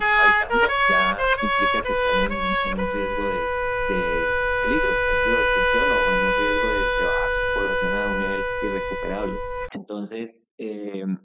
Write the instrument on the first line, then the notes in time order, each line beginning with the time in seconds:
oboe
0.00 G#4
0.49 A#4
0.68 C#5
1.18 C5
1.36 C#5
1.84 B4
2.29 C#5
2.77 B4